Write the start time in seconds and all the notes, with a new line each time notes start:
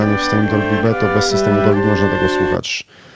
0.00 B3 D4 D5 G5
0.43 A3 C5
0.83 B3 G4 D5
0.90 F5
1.29 G3 B4 E5
1.72 D4 C5 A5
2.16 F#4